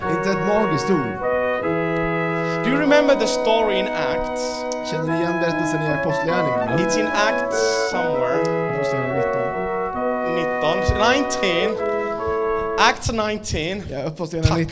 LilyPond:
<<
  \new Staff \with { instrumentName = "trumpet" } { \time 4/4 \tempo 4 = 148 cis''2. dis''4 | e''2. fis''4~ | fis''1~ | fis''8 gis''2~ gis''8 a''8 b''8~ |
b''16 a''16 gis''2 fis''4. | e''1~ | e''8 dis''2.~ dis''8~ | dis''4 e''4 cis''2 | }
  \new Staff \with { instrumentName = "horn" } { \time 4/4 ais'2. b'4~ | b'1~ | b'1~ | b'2~ b'8 cis''4 dis''8~ |
dis''8 b'4 cis''2 b'8~ | b'4. cis''2 ais'8~ | ais'8 b'2.~ b'8~ | b'2 a'2 | }
  \new Staff \with { instrumentName = "trombone" } { \time 4/4 fis'1 | gis'2. dis'4~ | dis'1~ | dis'8 e'2. fis'8~ |
fis'8 e'2. dis'8~ | dis'8 gis'2 fis'4.~ | fis'1~ | fis'4 e'2. | }
  \new Staff \with { instrumentName = "tuba" } { \time 4/4 fis2. b4 | e2. b4~ | b1~ | b8 e'4 dis'4 cis'4 b8~ |
b8 e'8 dis'8 cis'8 b8 a4 b8~ | b8 e4 cis'4 ais4 fis8~ | fis8 b2.~ b8~ | b8 a8 gis4 a2 | }
>>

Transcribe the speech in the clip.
inte är ett magiskt ord. Do you remember the story in Acts? Känner ni igen berättelsen i Apostlagärningarna? It's in Acts somewhere. Apostlagärningarna 19. 19, 19. Acts 19. Ja, Apostlagärningarna Tack.